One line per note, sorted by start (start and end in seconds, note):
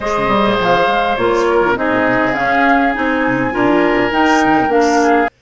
0.00 0.27 G#3
0.00 1.18 G#4
0.00 1.45 C5
0.00 0.56 D#5
0.27 0.57 G3
0.59 0.87 F3
0.59 1.15 F5
0.87 1.16 G#3
1.15 1.76 A#3
1.15 1.76 F4
1.15 1.74 C#5
1.50 1.78 A#4
1.76 2.35 C4
1.76 2.33 D#4
1.76 3.53 G#4
1.76 2.34 D#5
2.33 2.92 C#4
2.33 2.95 C#4
2.33 2.93 F5
2.93 3.54 C4
2.93 3.51 D#4
2.93 4.13 G#5
3.51 4.11 D4
3.51 4.10 F4
3.51 5.00 A#4
4.11 4.68 D#4
4.11 4.69 D#4
4.11 4.71 G5
4.68 5.27 A#3
4.68 5.27 D4
4.68 5.28 F5
5.02 5.28 G#4